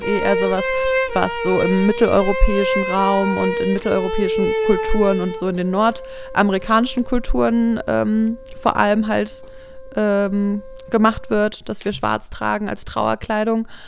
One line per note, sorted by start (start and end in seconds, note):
0.00 0.55 A#4
0.56 1.08 C5
1.08 2.17 A#4
2.18 2.96 C5
2.96 3.78 A#4
3.83 5.43 A4
5.43 11.43 C5